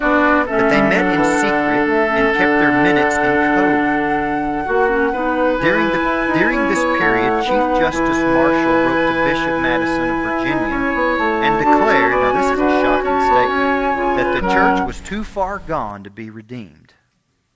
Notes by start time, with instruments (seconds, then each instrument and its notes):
0.00 bassoon B3, clarinet D4, oboe F#4, flute D5
0.45 bassoon A3, clarinet C#4, oboe A4, flute E5
0.71 bassoon G3
0.92 bassoon F#3, clarinet D4, flute F#5
1.15 bassoon E3
1.39 bassoon D3
1.85 bassoon A3, flute E5
2.08 clarinet C#4
2.32 bassoon D3, clarinet D4, flute F#5
4.65 bassoon A#3, oboe F#4, clarinet F#4
4.88 clarinet C#4
5.12 bassoon B3, clarinet D#4, oboe B4
5.56 bassoon E3, clarinet E4, flute G#5
6.03 bassoon E4
6.27 bassoon D#4
6.50 bassoon C#4, oboe C#5
6.73 bassoon B3
6.98 bassoon A3, flute F#5
7.44 bassoon B3, clarinet D#4, oboe B4
7.90 bassoon E3, clarinet E4, flute G#5
10.23 bassoon E4
10.48 bassoon D#4
10.69 bassoon C#4, oboe C#5
10.94 bassoon B3
11.17 bassoon A3, flute A5
11.62 bassoon D4, clarinet F#4, oboe A4
11.84 bassoon C#4
12.07 bassoon B3, oboe D5, flute G#5
12.32 bassoon C#4, oboe C#5
12.54 bassoon D4, oboe B4, flute F#5
12.80 flute G#5
13.03 bassoon C#4, oboe C#5, flute A5
13.28 bassoon B3
13.47 bassoon C#4, flute G#5
13.94 bassoon C#3, clarinet F4
14.23 oboe B4
14.40 bassoon F#3, clarinet C#4, oboe A#4, flute F#5